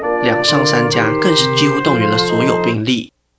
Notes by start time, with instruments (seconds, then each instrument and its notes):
0.00 tuba A#3, trombone D4, horn F4, trumpet D5
0.46 tuba D3, trombone F4, horn A#4
0.92 tuba D#3, trombone G4, trumpet C5
1.38 tuba C3
1.84 tuba F3, trombone F4, horn A4
2.28 trombone D#4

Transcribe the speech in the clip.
两上三家更是几乎动员了所有兵力，